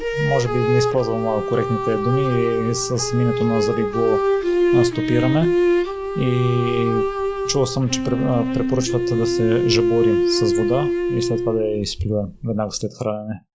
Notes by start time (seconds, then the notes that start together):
0.00 A#4
0.45 G#4
0.99 G4
2.97 G#4
3.93 G4
4.42 F4
4.92 D#4
5.41 F4
5.85 G4
7.88 C4
8.86 F4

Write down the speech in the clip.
Може би не използвам коректните думи и с минето на зъби го стопираме. И чувал съм, че препоръчват да се жаборим с вода и след това да я изплюем веднага след хранене.